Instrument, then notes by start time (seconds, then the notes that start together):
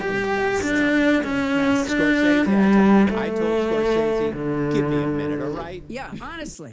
cello
0.00 G4
0.62 D4
1.23 C#4
1.88 D4
2.46 G3
3.09 A3
4.32 D3